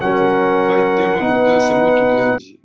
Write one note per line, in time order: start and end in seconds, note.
0.00 1.20 F#3
0.00 1.19 C#4
0.00 1.22 A#4
0.00 2.38 F#5
1.19 2.38 B3
1.19 2.38 D#4
1.19 2.38 B4